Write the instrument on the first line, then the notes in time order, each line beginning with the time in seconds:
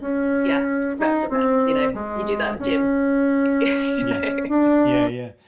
bassoon
0.00 C#4
0.99 D#4
1.29 C4
1.94 G#3
2.59 C#4
4.48 D4